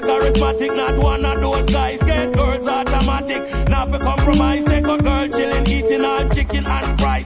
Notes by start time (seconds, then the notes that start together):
0.00 A3
2.14 B3
3.15 C#4
4.22 D4
5.31 A#3
5.79 A3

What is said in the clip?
Charismatic, not one of those guys. Get girls automatic, not for compromise. Take a girl